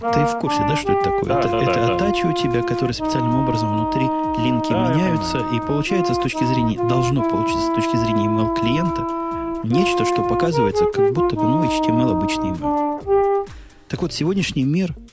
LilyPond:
\new Staff \with { instrumentName = "saxophone" } { \time 4/4 \tempo 4 = 143 ais4 d'4 g'4 f'4~ | f'2. dis'4~ | dis'1~ | dis'2 f'4 dis'4 |
f'4 e'2.~ | e'2. f'4~ | f'4 ais'8 gis'8 g'8 f'8 dis'4~ | dis'2 d'4 g'4 | }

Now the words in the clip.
Ты, ты в курсе, да, что это такое? Да, это да, это да, атачи да. у тебя, которые специальным образом внутри линки да, меняются, и получается с точки зрения, должно получиться с точки зрения email клиента нечто, что показывается, как будто бы, ну, HTML обычный email. Так вот, сегодняшний мир,